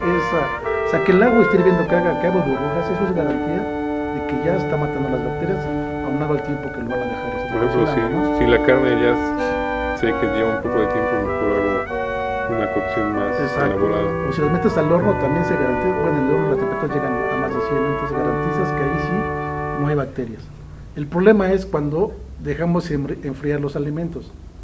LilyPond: <<
  \new Staff \with { instrumentName = "trumpet" } { \time 4/4 \tempo 4 = 96 d''4 e''4 f''8 a''8 g''4~ | g''4 fis''2.~ | fis''2. g''4~ | g''4 fis''2 g''4 |
fis''4 d''4 e''4 fis''4 | e''4 d''4 cis''2 | b'2~ b'8 cis''8 d''4 | cis''4 d''2. | }
  \new Staff \with { instrumentName = "horn" } { \time 4/4 ais'2 c''4 d''4 | a'1~ | a'2. b'4 | a'2. b'4 |
cis''4 b'2 cis''4~ | cis''4 b'2 ais'4 | fis'2 g'4 a'4~ | a'1 | }
  \new Staff \with { instrumentName = "trombone" } { \time 4/4 f'4 g'4 f'8 e'8 d'4 | e'4 d'2.~ | d'1 | e'4 d'2. |
cis'4 fis'4 g'4 fis'4~ | fis'2 g'4 fis'8 e'8 | d'2~ d'8 e'8 fis'4 | e'4 fis'2. | }
  \new Staff \with { instrumentName = "tuba" } { \time 4/4 ais4 a8 g8 a4 b4 | cis'4 d'2 d4~ | d4 d'4 cis'4 b4 | cis'4 d'2 b4 |
ais4 b2 ais4~ | ais4 b4 e4 fis4 | b,4 b8 a8 g4 fis8 g8 | a4 d2. | }
>>